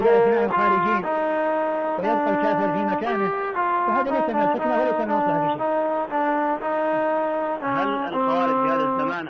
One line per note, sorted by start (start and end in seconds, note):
0.00 0.49 A#3
0.51 1.02 F4
1.03 2.02 D#4
2.02 3.03 D4
3.06 3.55 G4
3.55 4.06 F4
4.09 4.32 D#4
4.32 4.57 D4
4.58 5.07 D#4
5.07 5.58 D4
5.58 6.09 D#4
6.09 6.60 D4
6.61 7.60 D#4
7.60 8.11 C#4
8.12 9.14 C4